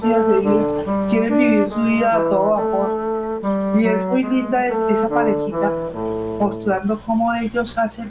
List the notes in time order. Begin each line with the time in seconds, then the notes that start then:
0.00 A3
0.42 D3
0.85 G3
1.28 D4
1.69 G#3
2.10 E3
2.56 A3
3.42 G3
3.83 F#3
4.21 G#3
4.69 A3
5.08 D3
5.50 E3
5.92 A2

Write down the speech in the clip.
días de vida, quieren vivir su vida a todo vapor. Y es muy linda esa parejita mostrando cómo ellos hacen